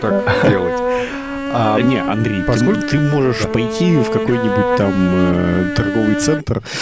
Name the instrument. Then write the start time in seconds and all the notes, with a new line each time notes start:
cello
0.00 B3
1.09 C#4
2.13 D4
3.20 A3
4.30 B3
4.81 C#4
5.34 D4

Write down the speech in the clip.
так делать. А, не, Андрей, поскольку... ты, ты можешь да. пойти в какой-нибудь там э, торговый центр,